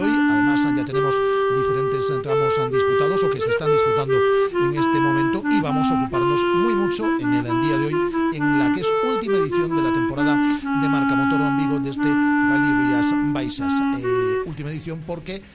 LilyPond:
\new Staff \with { instrumentName = "clarinet" } { \time 4/4 \tempo 4 = 133 d'2 g'2~ | g'4 a'4 g'4. a'16 ais'16 | a'4 g'4 f'8 e'4. | d'8 c'4 f'2 e'8 |
d'8 e'4 f'8 e'8 d'4 a'8~ | a'8 g'8 f'8 e'4 d'4 cis'8~ | cis'2~ cis'8 d'4.~ | d'2 cis'4 fis'4 | }